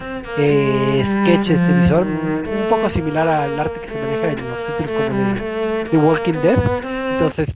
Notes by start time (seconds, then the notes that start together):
0.00 C4
0.24 A#3
0.49 G#3
0.98 G3
1.45 F3
1.96 D#3
2.45 A3
2.90 A#3
3.89 A3
4.39 A#3
4.87 A3
5.11 G3
5.38 A3
5.86 A#3
6.33 B3
6.82 C4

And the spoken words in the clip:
eh, sketch este visual, un poco similar al arte que se maneja en los títulos como de, de Walking Dead. Entonces